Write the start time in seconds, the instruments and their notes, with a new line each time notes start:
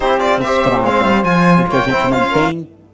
0.00 cello C4, trombone E4, saxophone G4, violin C5
0.19 trombone F4, violin D5
0.40 trombone G4, saxophone C5, violin E5
0.82 cello G#3, trombone C4, violin F5
1.03 cello G3
1.23 cello F3, trombone F4, violin G#5
1.67 cello A#3, saxophone C#5, violin G5
1.88 cello C4, trombone E4, saxophone C5
2.09 cello C#4, trombone F4, violin F5
2.29 saxophone A#4